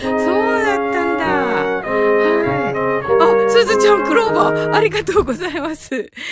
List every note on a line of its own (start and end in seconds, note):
0.00 0.61 C4
0.00 0.62 D#4
0.00 1.21 G#4
0.00 0.64 D#5
0.61 1.22 C#4
0.61 1.83 C#4
0.61 1.24 F5
1.22 1.84 F#3
1.22 1.82 A#4
1.22 1.83 F#5
1.83 2.45 G#3
1.83 2.42 C4
1.83 3.04 G#4
1.83 2.42 D#5
2.42 3.06 C#3
2.42 2.72 C#4
2.42 2.73 F5
2.72 3.03 C4
2.72 3.01 D#5
3.01 3.67 G3
3.01 3.66 A#3
3.01 3.65 A#4
3.01 3.61 C#5
3.66 4.26 G#3
3.66 3.95 C4
3.66 4.88 G#4
3.66 4.25 C5
3.95 4.25 C#4
4.25 4.86 D#3
4.25 4.86 D#4
4.25 4.86 A#4